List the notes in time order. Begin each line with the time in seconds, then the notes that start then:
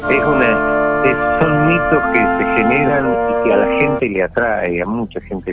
0.00 D3 A3 F4 D5
1.00 A#3
2.00 A3 C4 F5
3.01 A#3 D5
3.49 C4